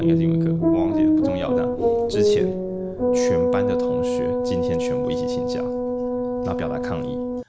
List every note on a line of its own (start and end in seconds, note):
0.00 0.59 E3
0.61 0.90 E4
0.90 1.20 D#4
1.21 1.47 C#4
1.47 1.77 B3
1.80 2.10 A#3
2.12 2.37 G#3
2.37 2.96 F#3
2.99 7.43 B3